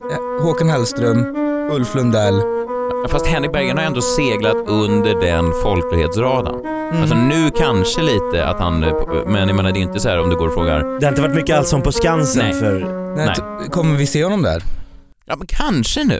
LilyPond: \new Staff \with { instrumentName = "bassoon" } { \time 4/4 \tempo 4 = 136 b2 cis'4 d'4 | gis4 ais4 b4 e4 | fis4 b4 ais8 gis8 ais4 | b2 b,4 dis'4 |
e'4 ais4 b4 gis4 | dis8 e8 fis2 b4 | c'4 cis'4 f4 ais8 c'8 | cis'4 fis4 gis4 cis4 | }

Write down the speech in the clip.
Håkan Hellström, Ulf Lundell. Fast Henrik Berggren har ändå seglat under den folklighetsradarn. Mm. Alltså nu kanske lite att han, eh, men jag menar det är inte så här om du går och frågar, Det har inte varit mycket Allsång på Skansen Nej. för... Nej, nej. Kommer vi se honom där? ja men kanske nu.